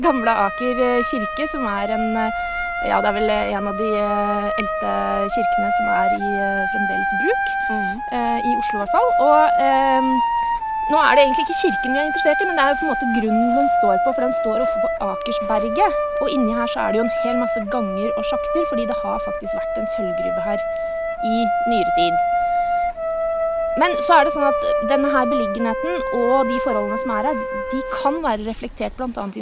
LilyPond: \new Staff \with { instrumentName = "flute" } { \time 4/4 \tempo 4 = 68 dis''2 f''2 | dis''2 f''4 g''4~ | g''4 gis''4 f''4 ais''4 | a''4 g''2 f''4 |
e''4 d''2 e''4 | d''2 e''2 | f''2 e''4 d''4~ | d''4 c''2. | }